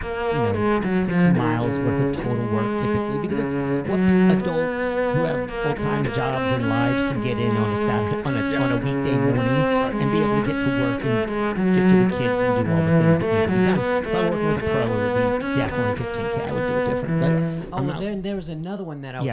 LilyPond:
\new Staff \with { instrumentName = "cello" } { \time 4/4 \tempo 4 = 109 ais4 gis8 fis8 f8 dis8 cis4 | gis2 cis4 fis4 | b2 ais8 gis8 ais8 c'8 | cis'4 gis2 cis'4 |
cis4 c'4 gis4 cis'4 | a8 gis8 fis4 b4 e4 | a8 fis8 b8 a8 gis8 a8 b4 | cis'8 b8 ais4 b4 e4 | }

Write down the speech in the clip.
you know, six miles worth of total work typically, because it's what pe- adults who have full time jobs and lives can get in on a Saturday, on a, Yeah. on a weekday morning Right. and be able to get to work and get to the kids and do all the things that need to be done. If I were working with a pro, it would be definitely 15K. I would do it different. But Yeah. Oh, I'm not- then there was another one that I Yeah.